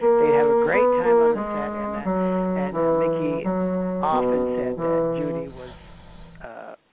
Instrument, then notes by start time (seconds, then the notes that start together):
bassoon
0.00 A#3
0.71 B3
1.03 A#3
1.34 G#3
2.04 F#3
2.72 E3
3.44 F#3
4.08 B2
4.76 E3